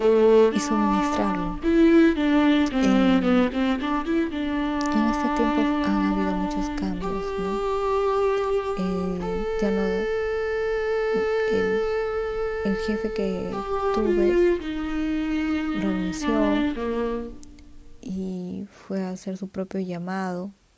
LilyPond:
\new Staff \with { instrumentName = "viola" } { \time 4/4 \tempo 4 = 111 a4 d'2 e'4 | d'4 c'4 b8 c'8 d'8 e'8 | d'1~ | d'4 g'2.~ |
g'4 a'2.~ | a'1~ | a'4 g'4 f'4 dis'4~ | dis'2 d'4 ais4 | }